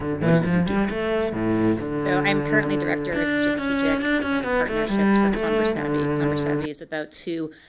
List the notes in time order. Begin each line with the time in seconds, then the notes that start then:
0.00 D3
0.21 E3
0.45 F3
0.66 G3
0.89 A3
1.33 A2
1.79 D3
3.14 D4
3.58 C#4
4.01 D4
4.22 C#4
4.43 B3
4.67 A3
4.88 G3
5.35 A3
5.75 D3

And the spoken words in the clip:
What are you doing? Sure. So I'm currently director of strategic uh, partnerships for Conversavvy. Conversavvy is about to